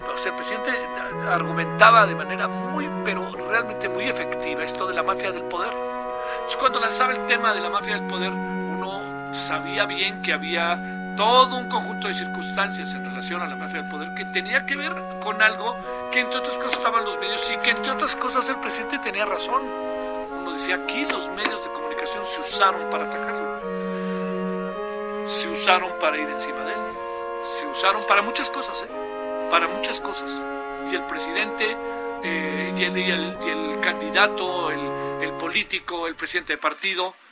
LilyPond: <<
  \new Staff \with { instrumentName = "clarinet" } { \time 4/4 \tempo 4 = 54 dis''4 cis''2 b'4~ | b'4 dis''4 f''4 fis''4 | f''4 fis''2.~ | fis''4~ fis''16 cis''4 dis''4 f''8.~ |
f''16 fis''4 dis''4 f''4 cis''8.~ | cis''16 f''4 dis''2 f''8.~ | f''16 cis''4.~ cis''16 dis''4 f''4~ | f''4 dis''2 cis''4 | }
  \new Staff \with { instrumentName = "saxophone" } { \time 4/4 b'2 ais'4 fis'4~ | fis'4 b'2 ais'4 | gis'4 ais'2.~ | ais'2~ ais'16 b'4.~ b'16~ |
b'16 ais'4 gis'2 ais'8.~ | ais'16 b'8 cis''2~ cis''8 c''8.~ | c''16 ais'4.~ ais'16 gis'2 | ais'2 gis'2 | }
  \new Staff \with { instrumentName = "trombone" } { \time 4/4 fis'4 gis'4 fis'8 e'8 dis'4~ | dis'4 fis'4 gis'4 cis'4~ | cis'1~ | cis'4~ cis'16 fis'2 gis'8.~ |
gis'16 cis'4 dis'4 cis'8 dis'8 f'8 fis'16~ | fis'16 gis'4 ais'4 gis'4 f'8.~ | f'2 dis'4 cis'4~ | cis'2 c'4 f'4 | }
  \new Staff \with { instrumentName = "cello" } { \time 4/4 b4 e4 fis4 b,4~ | b,4 b8 ais8 gis4 fis4 | cis4 fis2.~ | fis2~ fis16 b4 ais8 gis16~ |
gis16 ais4 c'4 cis'4 ais8.~ | ais16 gis4 fis4 gis4 a8.~ | a16 ais4.~ ais16 c'4 cis'4 | ais4 fis4 gis4 cis4 | }
>>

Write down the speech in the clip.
el presidente argumentaba de manera muy, pero realmente muy efectiva esto de la mafia del poder. Entonces, cuando lanzaba el tema de la mafia del poder, uno sabía bien que había todo un conjunto de circunstancias en relación a la mafia del poder que tenía que ver con algo que entre otras cosas estaban los medios y que entre otras cosas el presidente tenía razón uno decía, aquí los medios de comunicación se usaron para atacarlo, se usaron para ir encima de él, se usaron para muchas cosas, ¿eh? para muchas cosas. Y el presidente eh, y, el, candidato, el, el político, el presidente de partido,